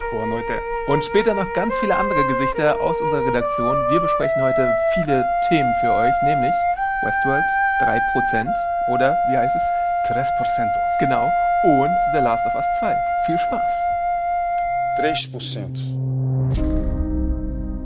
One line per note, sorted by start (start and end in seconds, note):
0.00 1.69 A#4
1.69 2.53 C5
2.54 3.38 A#4
3.38 4.20 D5
4.20 5.05 E5
5.06 6.75 F5
6.75 8.44 G5
8.44 15.20 F5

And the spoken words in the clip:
Boah, Leute. Und später noch ganz viele andere Gesichter aus unserer Redaktion. Wir besprechen heute viele Themen für euch, nämlich Westworld 3% oder wie heißt es? 3%. Genau. Und The Last of Us 2. Viel Spaß. 3%.